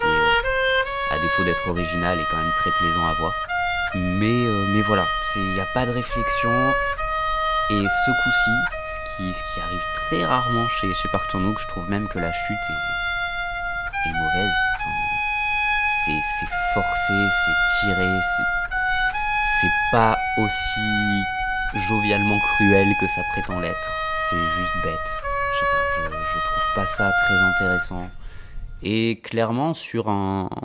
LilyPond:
\new Staff \with { instrumentName = "oboe" } { \time 4/4 \tempo 4 = 69 ais'8 c''8 cis''4 dis''2 | f''8 dis''2~ dis''8 cis''4 | dis''4 f''4 dis''2~ | dis''2 f''2 |
g''16 fis''8. gis''2 f''4~ | f''4. fis''8 gis''4 fis''4~ | fis''4 gis''2 dis''4~ | dis''4 cis''4 dis''4 f''4 | }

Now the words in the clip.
est, euh, à défaut d'être original, est quand même très plaisant à voir. Mais, euh, mais voilà, il n'y a pas de réflexion. Et ce coup-ci, ce qui, ce qui arrive très rarement chez, chez Park Chan-wook, je trouve même que la chute est, est mauvaise. Enfin, c'est forcé, c'est tiré, c'est pas aussi jovialement cruel que ça prétend l'être. C'est juste bête. Je sais pas, je, je trouve pas ça très intéressant. Et clairement, sur un,